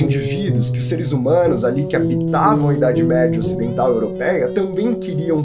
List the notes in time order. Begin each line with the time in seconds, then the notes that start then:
0.00 C#3
0.47 B2
1.45 F#3
1.93 E3
2.41 D3
2.92 E3
3.42 F#3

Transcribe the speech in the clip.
indivíduos, que os seres humanos ali que habitavam a Idade Média Ocidental Europeia também queriam